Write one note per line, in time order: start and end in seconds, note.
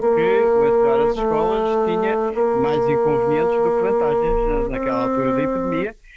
0.00 1.14 A#3
1.14 2.32 A3
2.34 4.70 A#3
4.71 5.85 C4